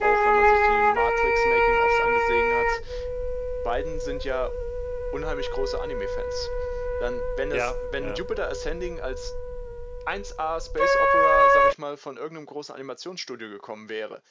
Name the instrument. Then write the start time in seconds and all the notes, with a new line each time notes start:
flute
0.00 G#4
0.95 A#4
2.79 B4
10.78 C#5